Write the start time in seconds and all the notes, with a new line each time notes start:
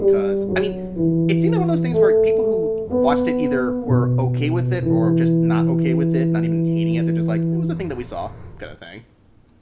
0.00 G3
0.50 F#3
0.95 E3
1.92 A3
2.90 B3
3.88 B2
4.82 E3